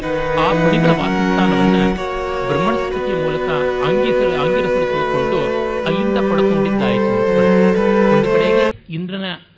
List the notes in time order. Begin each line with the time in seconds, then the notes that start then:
0.00 D#3 D#4 B4 F#5
0.52 E3
0.97 F#3 C#4 A#4
1.95 A#3 F#4 C#5
2.91 B3 B4 D5
4.87 A3
5.83 G3 G4
6.77 A4 C5
7.26 F#3
7.75 G3 B4
8.23 A3 C5